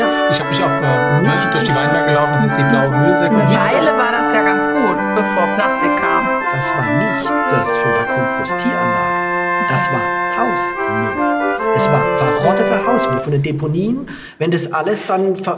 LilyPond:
<<
  \new Staff \with { instrumentName = "clarinet" } { \time 4/4 \tempo 4 = 145 d''4 e''4 fis''4 g''4 | fis''2 g''4 fis''4 | e''2 fis''2 | g''2.~ g''8 a''8~ |
a''4. f''4 g''4.~ | g''8 a''2.~ a''8~ | a''2 g''4 f''4 | e''4 d''2 e''4 | }
  \new Staff \with { instrumentName = "trumpet" } { \time 4/4 a'1~ | a'1 | b'4 a'2~ a'8 c''8 | b'4. c''2~ c''8~ |
c''8 e''4 a'4 d''4 c''8~ | c''1~ | c''2.~ c''8 b'8 | c''2 b'4 c''4 | }
  \new Staff \with { instrumentName = "trombone" } { \time 4/4 fis'4 e'4 d'4 cis'4 | d'2 e'4 d'4~ | d'4 cis'4 d'2~ | d'4. e'8 f'8 g'8 e'8 f'8~ |
f'8 e'4 f'2 e'8~ | e'8 f'2.~ f'8~ | f'2 g'4 f'8 g'8 | a'2 g'2 | }
  \new Staff \with { instrumentName = "bassoon" } { \time 4/4 d'4 cis'4 b4 a4 | d'2 cis'4 d'4 | g4 a4 d2 | g4. c'8 d'8 e'8 c'8 f'8 |
e'8 d'8 cis'8 d'8 c'8 ais4 c'8~ | c'8 f2.~ f8~ | f4 f'4 e'4 d'4 | a8 g8 f8 d8 g4 c4 | }
>>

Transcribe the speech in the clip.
Ja. Ich habe mich auch äh, ne, Nicht durch zu die Weinberge fassen. gelaufen, das ist die blaue Müllsäcke. Eine Weile war das ja ganz gut, bevor Plastik kam. Das war nicht das von der Kompostieranlage. Das war Hausmüll. Das war verrotteter Hausmüll von den Deponien. Wenn das alles dann